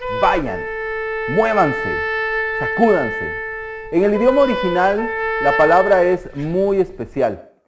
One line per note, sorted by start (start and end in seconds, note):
0.00 0.41 B4
0.44 4.13 A4
4.13 4.96 B4
4.96 6.21 A4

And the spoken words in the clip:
Vayan, muévanse, sacúdanse. En el idioma original, la palabra es muy especial